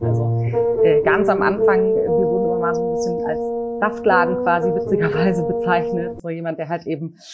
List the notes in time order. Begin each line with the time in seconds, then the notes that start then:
0.00 A#2
0.52 A#3
0.76 A3
1.04 G3
1.57 A3
2.06 A#3
4.09 B3
4.59 A#3
4.86 G#3
5.13 A#3